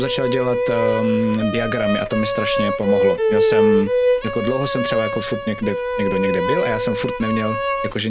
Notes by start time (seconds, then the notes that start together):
0.00 B4
1.38 D#5
2.09 C#5
2.83 B4
3.17 A4
3.86 B4
4.21 C#5
5.62 B4
7.20 C#5